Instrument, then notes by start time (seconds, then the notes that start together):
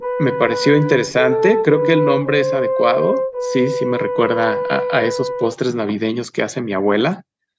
horn
0.00 B4
1.15 A4
1.67 B4
2.24 C5
3.33 B4